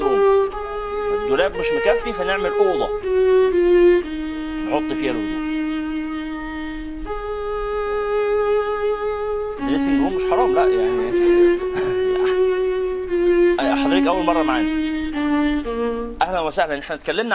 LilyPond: \new Staff \with { instrumentName = "viola" } { \time 4/4 \tempo 4 = 119 g'4 gis'2 ais'4 | gis'2 fis'4 f'4 | dis'1~ | dis'2 gis'2~ |
gis'2. cis'4 | fis'2 f'4 fis'4~ | fis'2 f'4 cis'4 | dis'2 d'4 ais4 | }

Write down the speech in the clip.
room الدولاب مش مكفي فنعمل أوضة نحط فيها الهدوم. dressing room مش حرام لا يعني لا. حضرتك أول مرة معانا. أهلا وسهلا. إحنا اتكلمنا